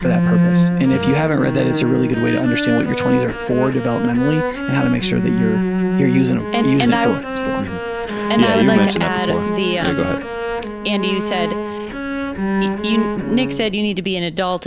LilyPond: \new Staff \with { instrumentName = "cello" } { \time 4/4 \tempo 4 = 141 f2 ais4 dis4~ | dis4 dis'8. d'4 b4 ais16~ | ais16 gis8 ais4 b4 cis'4 fis16~ | fis2. gis4 |
cis'4 c'4 ais4 gis4 | g4 gis2 cis'4 | ais4 gis2. | cis'4 g4 gis4 cis4 | }